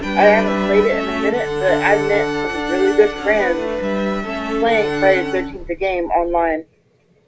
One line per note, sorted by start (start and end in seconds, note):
0.00 0.89 G3
0.00 0.86 D4
0.00 0.89 B4
0.00 0.45 G5
0.46 1.32 E5
0.89 1.32 A3
0.89 1.33 C#4
0.89 3.37 A4
1.32 2.50 D3
1.32 4.24 D4
1.32 3.81 F#5
2.51 3.15 D4
3.18 3.37 C#4
3.37 3.56 B3
3.37 4.22 B4
3.56 3.78 A3
3.81 4.24 G3
3.81 4.66 E5
4.22 4.65 A3
4.22 4.67 C#4
4.22 5.51 A4
4.65 5.52 D3
4.65 5.11 D4
4.65 5.52 F#5
5.11 5.54 C#4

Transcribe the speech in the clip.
I haven't played it in a minute, but I've met some really good friends playing Friday the 13th, the game online.